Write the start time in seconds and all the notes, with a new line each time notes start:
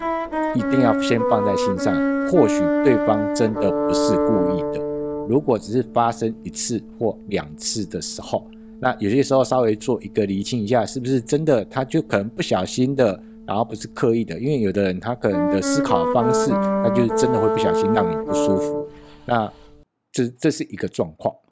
0.00 E4
0.31 D#4
0.57 C#4
1.16 B3
1.75 C#4
2.33 D4
3.53 D3
5.27 A3
15.30 D4
15.59 C#4
15.85 B3
16.18 A3
16.48 G3
17.07 A3
18.24 D3